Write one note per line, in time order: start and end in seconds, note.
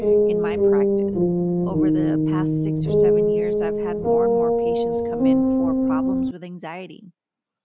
0.00 0.56 G#3
0.56 1.14 G3
1.15 1.70 F3
1.70 2.85 D#3
2.87 4.03 G#3
4.04 5.19 A#3
5.19 6.31 C4